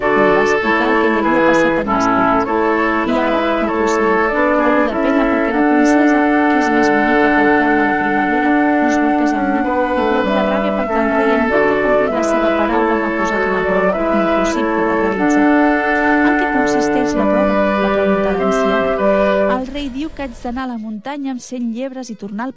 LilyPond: <<
  \new Staff \with { instrumentName = "flute" } { \time 4/4 \tempo 4 = 98 d''4 cis''4 b'4 a'4 | cis''4 e''4 cis''4 d''4 | e''4 fis''2.~ | fis''1~ |
fis''8. e''2 d''4 e''16~ | e''8. cis''4. d''8 e''4 cis''16~ | cis''8. fis''2.~ fis''16 | d''2 e''4 d''4 | }
  \new Staff \with { instrumentName = "oboe" } { \time 4/4 a'2 gis'4 e'4 | a'4 b'4 a'4. gis'8 | a'1~ | a'2.~ a'8. b'16~ |
b'4.~ b'16 a'2 b'16~ | b'8. a'2 b'4 a'16~ | a'1 | b'2 c''4 b'4 | }
  \new Staff \with { instrumentName = "clarinet" } { \time 4/4 fis'4 e'2 cis'4 | e'2. d'4 | e'4 d'2.~ | d'1~ |
d'4.~ d'16 cis'4 fis'4 e'16~ | e'4.~ e'16 fis'4 e'4~ e'16~ | e'8. d'2.~ d'16~ | d'4 g'2. | }
  \new Staff \with { instrumentName = "bassoon" } { \time 4/4 d4 a4 e4 a,4 | a4 gis4 a4 b4 | cis'4 d'2 d4~ | d4.~ d16 d'4. cis'8 b16~ |
b16 a8 g4 a4 d4 gis16~ | gis8. a4 gis8 fis8 gis4 a16~ | a8. d'2~ d'16 d4 | g2 c'4 g4 | }
>>